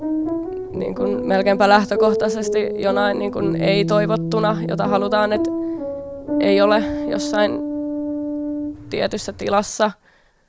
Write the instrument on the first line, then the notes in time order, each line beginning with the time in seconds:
tuba
0.00 D#4
0.26 E4
0.45 F#4
0.74 F#3
0.95 B3
1.93 A3
2.40 G#3
2.87 B3
3.39 E3
4.83 B3
5.34 E4
5.77 C#4
6.27 D4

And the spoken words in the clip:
niin kuin melkeinpä lähtökohtaisesti jonain niin kuin ei-toivottuna, jota halutaan, että ei ole jossain tietyssä tilassa,